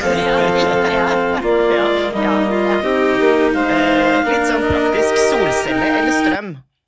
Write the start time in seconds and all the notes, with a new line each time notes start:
0.00 F3 C4 A4 F5
1.40 A#3 F4 D5
1.78 G#3
2.11 G3 D#4 D#5
2.50 F4
2.82 C4 D#4 G4
3.20 A#3
3.53 G#3 C5 F5
4.23 A#3 D4 A#4
4.60 D#5
4.95 D#3 G4
5.66 D#4 G5